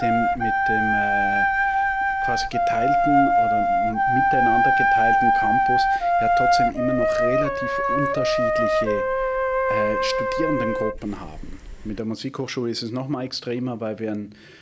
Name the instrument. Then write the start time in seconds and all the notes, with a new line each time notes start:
flute
0.00 F5
0.38 G5
2.52 F5
3.92 G5
6.00 F5
6.74 D#5
7.44 C#5
8.14 D#5
8.85 C5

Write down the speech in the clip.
dem, mit dem äh, quasi geteilten oder miteinander geteilten Campus ja trotzdem immer noch relativ unterschiedliche äh, Studierendengruppen haben. Mit der Musikhochschule ist es noch mal extremer, weil wir ein